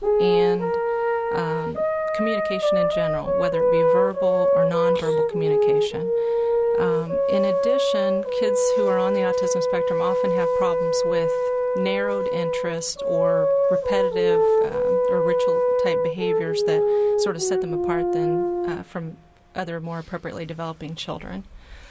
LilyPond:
\new Staff \with { instrumentName = "horn" } { \time 4/4 \tempo 4 = 102 gis'4 ais'2 dis''4~ | dis''8 d''8 dis''8 cis''8 b'4 cis''4 | b'8 ais'8 gis'4 ais'2 | cis''2 b'2~ |
b'1~ | b'2 cis''4. b'8 | a'4 b'2~ b'8 a'8 | gis'4. fis'8 f'2 | }